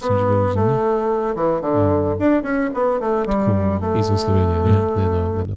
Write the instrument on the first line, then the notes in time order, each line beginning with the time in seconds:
bassoon
0.01 B3
0.55 A3
1.35 E3
1.61 D3
2.19 D4
2.42 C#4
2.74 B3
3.00 A3
3.26 G3
3.80 A3